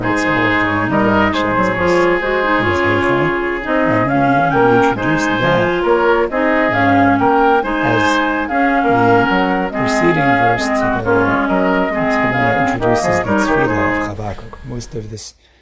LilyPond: <<
  \new Staff \with { instrumentName = "flute" } { \time 4/4 \tempo 4 = 136 c''4. cis''8 dis''4 c''4 | cis''4 c''4 cis''2~ | cis''16 dis''4 f''4 g''4 gis''8.~ | gis''4~ gis''16 cis''4 dis''4 f''8.~ |
f''16 g''4 gis''2 f''8.~ | f''4 fis''4 dis''4 f''4 | dis''4 cis''4 dis''2 | f''4 dis''4 cis''4 c''4 | }
  \new Staff \with { instrumentName = "oboe" } { \time 4/4 gis'2 ais'4 gis'4~ | gis'1~ | gis'2~ gis'16 ais'4 c''8.~ | c''4~ c''16 ais'4 gis'4.~ gis'16~ |
gis'16 ais'4 c''2 gis'8. | ais'2 gis'2~ | gis'8 fis'8 f'4 ais'4 gis'4~ | gis'4 g'8 gis'8 ais'8 g'8 gis'4 | }
  \new Staff \with { instrumentName = "clarinet" } { \time 4/4 dis'1 | f'4 fis'8 dis'8 f'2~ | f'16 dis'4 cis'2 dis'8.~ | dis'16 f'2 dis'4 cis'8.~ |
cis'4~ cis'16 dis'2 cis'8.~ | cis'2 c'4 cis'4 | c'4 cis'2 c'4 | cis'8 c'8 ais4 dis'2 | }
  \new Staff \with { instrumentName = "bassoon" } { \time 4/4 gis,4 gis4 g4 gis8 fis8 | f4 gis4 cis2~ | cis16 c'4 cis'4 ais4 gis8.~ | gis16 f4 ais4 c'4 cis'8.~ |
cis'16 ais4 gis2 cis'8. | ais4 fis4 gis4 cis'4 | gis4 ais8 gis8 fis4 gis4 | cis4 dis8 f8 g8 dis8 gis4 | }
>>